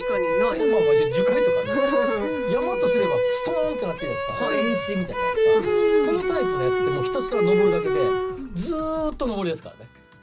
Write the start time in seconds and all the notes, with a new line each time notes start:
0.00 B4
0.58 A4
1.11 B4
1.65 C#5
2.20 B4
3.98 C#5
5.12 B4
5.35 A4
5.64 G#4
6.21 F#4
7.31 G#4
7.84 F#4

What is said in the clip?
確かにない。まあまあ樹海とかある。山とすればストーンってなってるじゃないですか、はい、円錐みたいじゃないですか、このタイプのやつってもうひたすら登るだけでずっと登りですからね